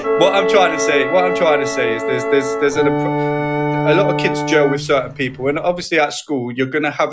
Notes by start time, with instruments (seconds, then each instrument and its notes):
0.00 tuba A3, trombone C#4, horn A4, trumpet E5
2.71 tuba D3, trombone D4, trumpet F#5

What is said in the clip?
what I'm trying to say, what I'm trying to say is there's there's there's an a lot of kids gel with certain people, and obviously at school you're gonna have